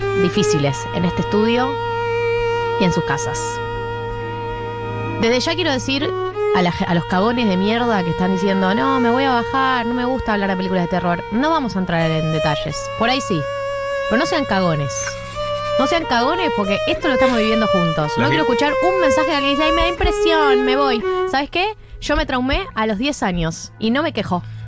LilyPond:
\new Staff \with { instrumentName = "violin" } { \time 4/4 \tempo 4 = 90 g'8 gis'8 ais'2.~ | ais'1~ | ais'4 fis'8 gis'8 ais'2~ | ais'1~ |
ais'2 dis''4 cis''4~ | cis''2. d''4 | ais'4 dis''8 c''8 d''4 ais'4 | c''4 cis''4 gis'4. fis'8 | }